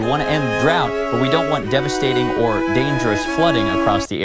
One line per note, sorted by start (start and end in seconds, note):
0.00 0.82 C4
0.00 1.62 G#4
0.00 0.82 D#5
0.00 0.80 G#5
0.80 1.63 C#4
0.80 1.63 C#5
0.80 1.61 E5
1.62 2.43 D#4
1.62 2.43 F#4
1.62 3.26 B4
1.62 2.46 F#5
2.43 3.24 E4
2.43 2.84 E4
2.43 4.05 G#5
2.86 3.24 D#4
3.24 4.05 C#4
3.24 4.05 E4
3.24 4.05 C#5